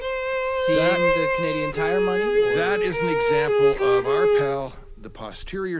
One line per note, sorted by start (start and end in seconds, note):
0.00 1.73 C5
1.75 2.90 G#4
2.92 3.47 A#4
3.47 3.76 G#4
3.78 4.04 G4
4.04 4.62 G#4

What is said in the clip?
seeing the Canadian Tire money, or That is an example of our pal, the posterior